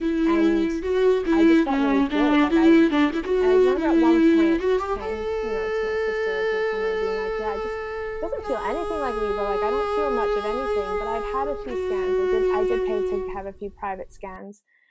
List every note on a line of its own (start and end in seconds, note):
0.01 0.82 E4
0.82 1.23 F#4
1.26 1.66 E4
1.66 2.08 C#4
2.10 2.50 D4
2.50 2.90 E4
2.90 3.11 D4
3.13 3.23 E4
3.24 3.76 F#4
3.76 4.59 E4
4.59 4.78 F#4
4.78 4.99 G4
5.00 8.43 A4
8.43 11.66 G#4
11.69 13.36 F#4